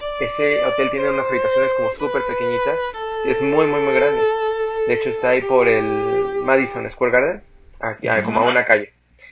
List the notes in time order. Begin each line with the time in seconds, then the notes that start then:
0.00 D5
0.97 C5
1.99 B4
2.93 A4
5.41 G4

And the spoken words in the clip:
Ese hotel tiene unas habitaciones como súper pequeñitas. Es muy, muy, muy grande. De hecho está ahí por el Madison Square Garden, aquí, ah, como a una calle.